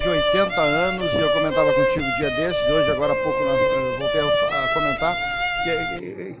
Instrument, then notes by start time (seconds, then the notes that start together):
violin
0.00 D5
0.49 F5
1.00 D5
1.49 C5
1.99 F5
2.22 D#5
2.50 D5
3.01 C5
4.00 D5
4.49 E5
4.97 F5